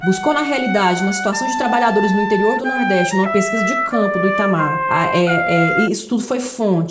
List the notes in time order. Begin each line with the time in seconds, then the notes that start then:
0.00 F#5
1.31 A5
2.63 G5
3.11 A#5
3.25 E5
3.91 D5
4.58 C5
5.26 F5